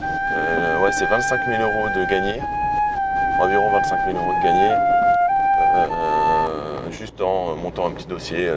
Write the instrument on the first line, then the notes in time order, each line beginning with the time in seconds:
flute
0.00 G5
2.38 G#5
2.94 G5
4.13 G#5
4.43 G5
4.69 F5
5.27 G5
5.88 A5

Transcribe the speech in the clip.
Euh, ouais, c'est 25 000 euros de gagné, environ 25 000 euros de gagné, juste en montant un petit dossier.